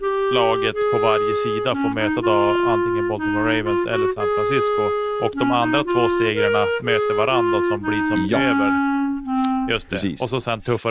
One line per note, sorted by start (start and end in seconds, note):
0.00 0.72 G4
0.72 1.70 G#4
1.70 1.94 C#4
1.96 2.20 D#4
2.20 3.15 F4
3.15 3.62 D#4
3.62 3.86 F4
3.89 4.13 F#4
4.16 5.33 G#4
5.33 5.57 C#4
5.58 5.82 D#4
5.84 6.32 F4
6.33 6.82 A#4
6.83 7.29 G#4
7.29 7.78 F4
7.79 8.28 D#4
8.28 9.23 C#4
9.23 9.71 C4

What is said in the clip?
laget på varje sida får möta då antingen Baltimore Ravens eller San Francisco. Och de andra två segrarna möter varandra som blir som Ja. över. Just det. Precis. Och så sen tuffar